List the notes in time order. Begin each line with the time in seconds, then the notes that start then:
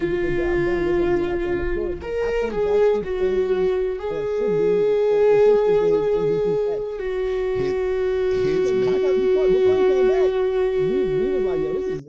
0.00 F4
2.01 A#4
2.51 G#4
3.04 F#4
3.99 G#4
6.99 F#4